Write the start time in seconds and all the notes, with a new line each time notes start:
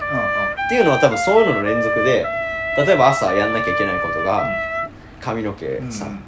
0.00 D5
0.57 G5
1.11 F5
1.36 E5
1.64 D5
2.23 E5
3.27 D5
4.37 E5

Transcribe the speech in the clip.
っていうのは多分そういうのの連続で例えば朝やんなきゃいけないことが、うん。髪の毛さ、